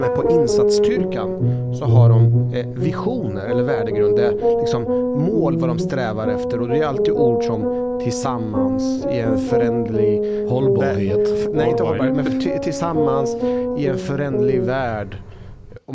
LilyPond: \new Staff \with { instrumentName = "tuba" } { \time 4/4 \tempo 4 = 130 b8 ais8 gis4 fis4 b,4 | ais,4 b,4 fis4. b8 | ais8 gis4 ais4 b4 e8~ | e8 fis4 b4 ais8 gis8 ais8~ |
ais8 b2 c'4 cis'8 | c'8 ais4 gis4. g4 | gis4 ais4 c'4 cis'4 | ais4 b4 fis4 gis8 fis8 | }